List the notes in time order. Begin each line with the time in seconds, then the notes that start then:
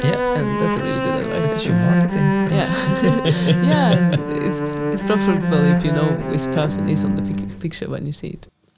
0.00 B3
0.39 G#3
0.79 C4
1.22 A3
1.67 F3
2.09 G3
2.50 C4
3.32 F3
4.16 D3
5.00 G3
5.41 F3
5.83 E3
6.19 C3
6.66 G2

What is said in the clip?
Yeah, And that's a really good advice. It's your marketing. Yes. Yeah, yeah, and it's it's preferable if you know which person is on the pic- picture when you see it.